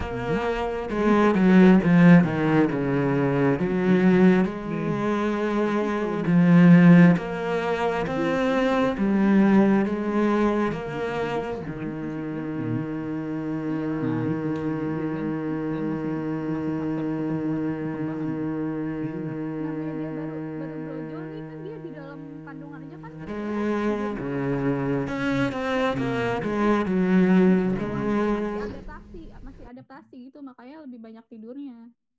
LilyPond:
\new Staff \with { instrumentName = "cello" } { \time 4/4 \tempo 4 = 67 ais4 gis8 fis8 f8 dis8 cis4 | fis4 gis2 f4 | ais4 c'4 g4 gis4 | ais4 dis2.~ |
dis1~ | dis1~ | dis2 gis4 cis4 | cis'8 c'8 ais8 gis8 fis4 gis4 | }